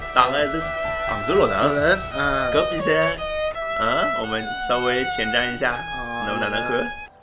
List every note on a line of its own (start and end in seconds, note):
0.01 2.11 E5
2.11 2.79 D#5
2.79 3.14 C#5
3.18 3.53 D#5
3.54 4.23 E5
4.23 5.64 F#5
5.66 7.07 G#5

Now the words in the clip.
打的是杭州洛城。洛城，嗯。这比赛，嗯，我们稍微前瞻一下，能不能能看？